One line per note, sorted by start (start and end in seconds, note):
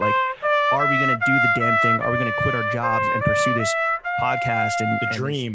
0.00 0.37 C5
0.42 0.78 D5
0.78 1.18 E5
1.20 1.59 F5
1.59 1.99 E5
2.00 2.80 D5
2.82 3.20 C5
3.20 3.59 D5
3.59 3.99 E5
4.04 5.18 F5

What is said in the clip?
like are we going to do the damn thing? Are we going to quit our jobs and pursue this podcast and The and dream.